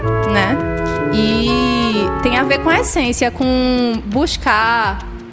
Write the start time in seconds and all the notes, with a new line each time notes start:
0.00 A2 E4 A4 C#5
0.47 E3 G#4 B4
0.97 D3
1.42 C#3 F4
1.48 C#5
1.92 F#3 C#4 A4
2.20 F#4
2.41 C#3 G#4
2.65 F4